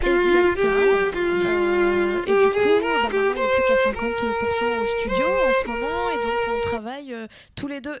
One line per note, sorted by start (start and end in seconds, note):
0.02 0.55 F4
0.55 1.12 G4
1.13 2.26 F4
2.26 2.53 G4
2.53 2.81 G#4
2.81 3.10 A#4
3.11 3.36 G4
3.36 3.92 C5
3.94 5.07 A#4
5.07 5.64 C5
5.66 6.78 A#4